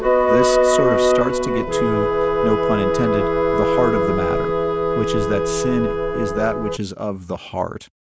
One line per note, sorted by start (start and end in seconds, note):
0.00 0.83 B3
0.00 1.64 F#4
0.00 6.77 B4
0.00 1.25 D#5
0.83 1.66 B2
1.25 6.77 E5
1.66 6.77 E3
1.66 6.77 G#4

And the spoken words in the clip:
This sort of starts to get to, no pun intended, the heart of the matter which is that sin is that which is of the heart.